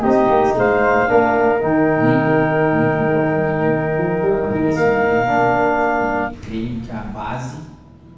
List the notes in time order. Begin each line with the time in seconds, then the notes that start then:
0.00 C4 D#4 G4 D#5
0.29 A#3
0.54 G#3 C5 F5
1.07 A#3 D4 A#4
1.59 D#3 D#4 G5
3.97 F3
4.22 G3
4.50 D#3
4.74 A#3 F5
5.27 D4